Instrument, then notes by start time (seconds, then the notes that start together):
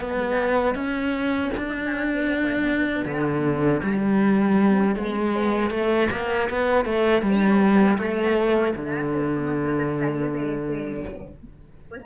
cello
0.00 B3
0.74 C#4
1.57 D4
3.04 D3
3.83 G3
4.95 G#3
5.70 A3
6.11 A#3
6.49 B3
6.85 A3
7.22 G3
7.98 A3
8.76 D3